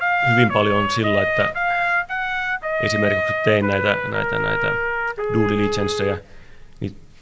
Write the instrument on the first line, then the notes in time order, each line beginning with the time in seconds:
trumpet
0.00 F5
0.49 C#5
1.02 D#5
1.54 F5
2.08 F#5
2.62 D#5
3.61 B4
4.13 A#4
5.17 G#4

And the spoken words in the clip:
hyvin paljon on sillä, että esimerkiksi tein näitä, näitä, näitä due diligenceja, niin